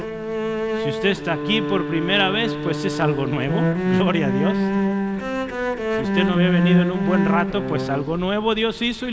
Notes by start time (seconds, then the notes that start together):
0.00 A3
1.16 D3
3.47 E3
3.75 F#3
4.04 G3
5.19 C4
5.50 B3
5.77 A3
6.04 G3
6.34 F3
6.92 G3
7.50 C3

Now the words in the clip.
Si usted está aquí por primera vez, pues es algo nuevo, gloria a Dios. Si usted no había venido en un buen rato, pues algo nuevo Dios hizo y